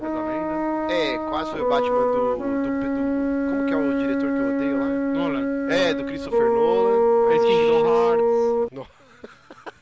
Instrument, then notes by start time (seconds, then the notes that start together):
bassoon
0.00 D#4
1.58 B3
2.37 C#4
6.30 A#3